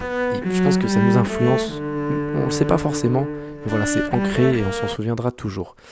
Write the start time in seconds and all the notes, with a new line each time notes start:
0.00 B3
0.44 F#3
0.82 G3
1.28 A3
1.68 D3
3.68 D4
4.13 G3
4.33 A3
4.55 A#3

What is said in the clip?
et, je pense que ça nous influence. On ne le sait pas forcément, mais voilà, c'est ancré et on s'en souviendra toujours.